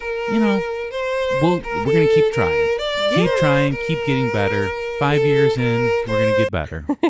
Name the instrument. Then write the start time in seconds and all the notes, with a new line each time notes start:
violin
0.00 A#4
0.90 C5
1.63 A#4
1.86 A4
2.31 A#4
2.78 D5
3.24 C5
3.71 A#4
5.10 A4
5.58 A#4
6.07 C5